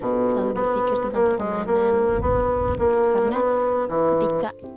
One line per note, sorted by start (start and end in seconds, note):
0.01 0.54 B2
0.54 1.10 B3
1.14 1.37 A#3
1.37 1.65 G#3
1.66 2.21 A#3
2.21 2.76 B3
2.79 3.33 A#3
3.33 3.88 B3
3.89 4.44 E3